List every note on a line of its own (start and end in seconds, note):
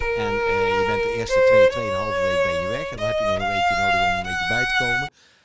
0.00 1.27 A#4
1.28 1.70 C5
1.70 2.97 C#5
2.97 3.39 D#5
3.39 4.24 F5
4.24 5.08 F#5